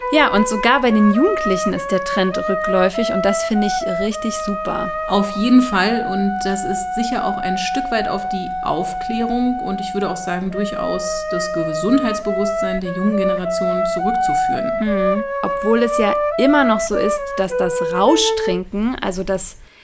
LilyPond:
\new Staff \with { instrumentName = "flute" } { \time 4/4 \tempo 4 = 103 b'4. cis''8 dis''4 cis''4 | dis''4 e''4 fis''8 e''8 dis''4~ | dis''2 fis''2~ | fis''1~ |
fis''2 dis''2~ | dis''4 e''4 cis''8 d''8 e''4 | fis''4 e''8 d''8 cis''4 d''4 | e''4 d''8 cis''8 b'4 a'4 | }